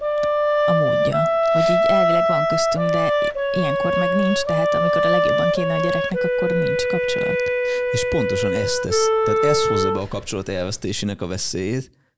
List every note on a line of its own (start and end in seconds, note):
0.00 1.11 D5
1.11 2.76 E5
2.76 3.31 D5
3.34 4.45 C#5
4.45 5.55 D5
5.55 6.11 C#5
6.14 8.88 B4
8.88 9.99 A4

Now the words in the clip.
a módja. Hogy így elvileg van köztünk, de ilyenkor meg nincs, tehát amikor a legjobban kéne a gyereknek, akkor nincs kapcsolat. És pontosan ezt tesz, tehát ez hozza be a kapcsolat elvesztésének a veszélyét,